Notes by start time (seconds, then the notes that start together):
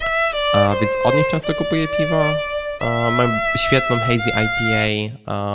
0.00 E5
0.33 D5
0.70 C5
1.43 D5
2.79 E5
4.17 F5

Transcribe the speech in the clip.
więc od nich często kupuję piwo. Mają świetną hazy IPA